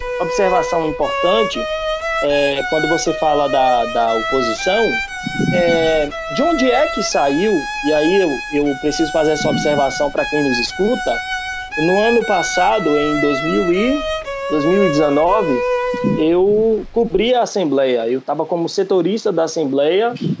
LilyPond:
\new Staff \with { instrumentName = "violin" } { \time 4/4 \tempo 4 = 118 b'2 cis''4 dis''4 | e''8 gis''8 fis''4 dis''2 | e''4 g''4 fis''2 | e''2 gis''2~ |
gis''4 fis''2. | gis''4 fis''2 gis''4 | fis''4 e''2 dis''4 | cis''2 b'2 | }